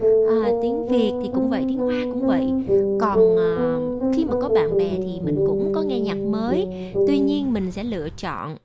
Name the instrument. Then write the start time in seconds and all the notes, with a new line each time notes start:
tuba
0.00 A3
0.43 A#3
0.87 B3
1.32 C4
1.77 B3
2.20 C4
2.67 G3
3.13 A3
3.56 B3
4.00 C4
4.28 B3
4.47 A3
4.70 G3
4.90 F#3
5.23 D3
5.34 G3
6.48 F#3
6.93 G3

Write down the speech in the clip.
à, tiếng Việt thì cũng vậy tiếng Hoa cũng vậy còn à, khi mà có bạn bè thì mình cũng có nghe nhạc mới tuy nhiên mình sẽ lựa chọn